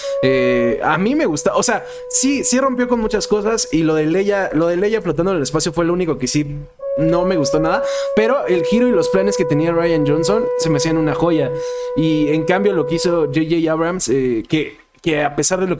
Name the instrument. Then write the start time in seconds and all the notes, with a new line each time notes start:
horn
0.00 C#5
0.77 B4
6.79 C#5
8.40 B4